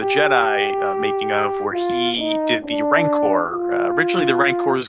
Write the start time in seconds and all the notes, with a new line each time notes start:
0.00 G4
1.72 F4
2.17 D#4
2.62 D4
3.49 F4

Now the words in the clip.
the Jedi uh, making of, where he did the Rancor. Uh, originally, the Rancor was